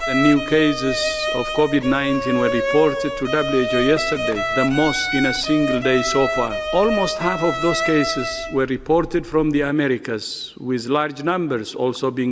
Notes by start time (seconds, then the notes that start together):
0.00 E5
0.35 D#5
1.81 C#5
3.25 D#5
3.97 E5
4.15 D#5
4.35 E5
4.70 F#5
5.43 D#5
5.81 E5
6.49 D#5
7.20 E5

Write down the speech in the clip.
The new cases of COVID 19 were reported to WHO yesterday, the most in a single day so far. Almost half of those cases were reported from the Americas, with large numbers also being